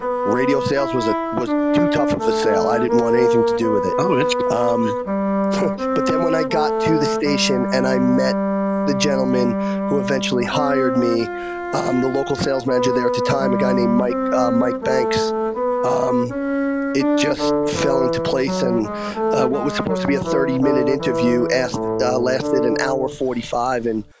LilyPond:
\new Staff \with { instrumentName = "bassoon" } { \time 4/4 \tempo 4 = 83 b4 e'4 d'4 a4 | ais4 b2 g4 | c'4 a4 g2~ | g2~ g8 c'4 f'8~ |
f'4. b4 g4 c'8~ | c'8 a4 b4 cis'4 d'8 | d8 e4 fis8 gis8 a8 gis8 fis8 | e8 d8 e4 a,4 d4 | }